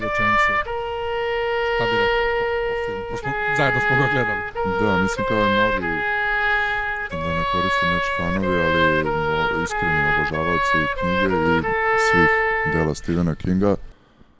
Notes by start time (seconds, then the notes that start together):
0.00 D5
0.65 A#4
3.22 G#4
4.55 A#4
5.16 C5
5.80 G#4
7.10 C#5
8.42 C5
9.04 A#4
9.69 G#4
10.32 C#5
10.96 C5
11.29 A#4
11.62 A4